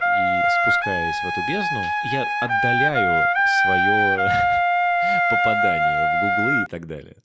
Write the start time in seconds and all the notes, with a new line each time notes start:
0.00 F5
0.81 G#5
2.48 G5
2.94 F5
3.34 G5
4.17 F5